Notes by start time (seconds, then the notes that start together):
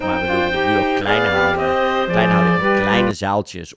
0.00 C4 D#4 C5 G5
0.26 D4 F4
0.51 D#4 G4
1.04 B3 G#4 D5 F5
1.29 G4
1.55 C4 C5 D#5
2.07 F3 G#4 D5
2.60 G3 G4 B4
2.89 F4